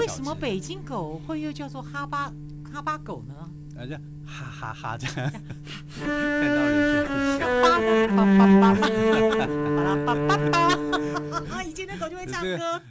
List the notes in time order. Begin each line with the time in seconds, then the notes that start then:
0.00 D3
6.05 D4
7.06 C#4
7.42 B3
7.74 A3
8.08 G3
8.75 A3
9.43 D3